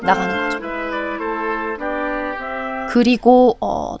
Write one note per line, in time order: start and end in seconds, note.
0.00 0.60 A3
0.00 0.28 C4
0.00 0.61 C5
0.00 0.61 F5
0.28 0.58 D4
0.58 1.18 G#3
0.58 1.76 E4
0.58 1.19 B4
0.58 0.91 E5
0.91 1.19 D5
1.18 1.77 A3
1.18 1.78 A4
1.18 1.78 C5
1.76 2.36 B3
1.76 2.35 D4
1.76 2.98 G4
1.76 2.38 D5
2.36 2.95 C4
2.36 2.96 C4
2.36 3.00 E5